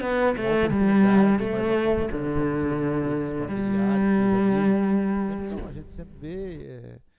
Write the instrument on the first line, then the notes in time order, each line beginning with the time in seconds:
cello
0.00 B3
0.36 A3
0.69 G3
1.39 A3
2.11 D3
3.48 G3